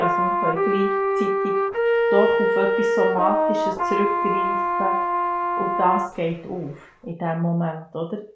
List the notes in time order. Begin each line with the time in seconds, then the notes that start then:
0.00 F4
0.56 G4
1.73 A#4
3.17 D#4
3.79 F4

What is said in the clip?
Also wir können gleichzeitig doch auf etwas Somatisches zurückgreifen und das geht auf in dem Moment, oder?